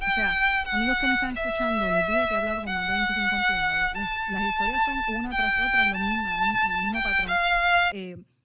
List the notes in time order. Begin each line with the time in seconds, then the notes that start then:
0.00 G5
0.64 F#5
1.35 E5
2.66 F#5
3.94 A5
5.31 G5
5.93 A5
6.93 G5
7.27 F5